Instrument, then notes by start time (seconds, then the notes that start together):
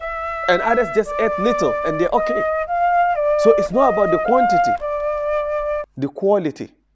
flute
0.00 E5
1.04 D5
2.12 D#5
2.66 F5
3.14 D5
3.72 D#5
4.25 F5
4.79 D5